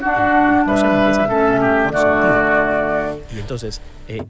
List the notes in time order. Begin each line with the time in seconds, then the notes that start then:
0.00 D4 F#4 F#5
0.65 G3 B4 E5
1.27 A3 C#4 A4
1.60 G4
1.89 D3 A3 F#4 D5